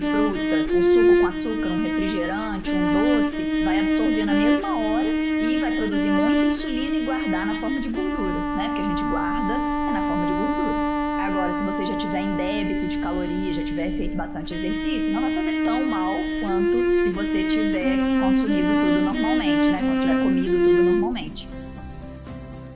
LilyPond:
\new Staff \with { instrumentName = "viola" } { \time 4/4 \tempo 4 = 91 d'8 dis'8 f'4 dis'2 | d'4 dis'4. d'8 dis'4~ | dis'4 d'4 dis'2 | d'1~ |
d'1~ | d'2 dis'2~ | dis'4 f'4 dis'4 c'4 | d'4 dis'8 d'8 c'4 f'4 | }